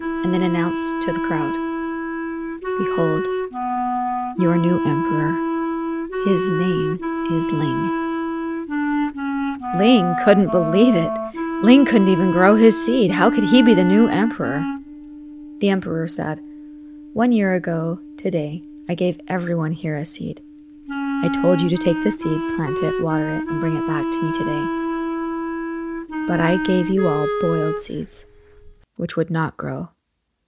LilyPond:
\new Staff \with { instrumentName = "clarinet" } { \time 4/4 \tempo 4 = 69 e'2. fis'4 | b4 e'2 fis'4 | e'2 d'8 cis'8 b4 | a4 e'2 d'4~ |
d'8 cis'8 d'2.~ | d'1 | cis'4 dis'8 e'8 fis'8 dis'8 e'4~ | e'2 dis'4 gis'4 | }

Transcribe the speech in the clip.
and then announced to the crowd Behold, your new emperor. His name is Ling. Ling couldn't believe it. Ling couldn't even grow his seed. How could he be the new emperor? The emperor said, One year ago, today, I gave everyone here a seed. I told you to take the seed, plant it, water it, and bring it back to me today. But I gave you all boiled seeds. which would not grow.